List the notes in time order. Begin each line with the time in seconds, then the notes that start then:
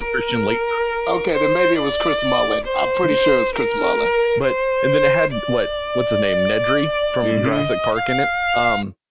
0.00 A#4
1.32 C5
1.74 D5
2.65 C5
3.52 A#4
4.41 C5
5.30 D5
7.52 D#5
7.95 F5